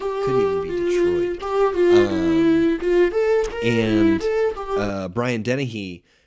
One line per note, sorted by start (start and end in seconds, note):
0.00 0.68 G4
0.68 1.38 F4
1.40 1.73 G4
1.73 2.08 F4
2.09 2.79 E4
2.81 3.11 F4
3.11 3.46 A4
3.51 3.85 A#4
3.85 4.20 E4
4.20 4.54 A4
4.55 4.90 G4